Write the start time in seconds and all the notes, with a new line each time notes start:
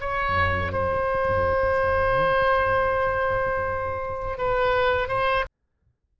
0.00 C#5
0.72 C5
4.37 B4
5.08 C5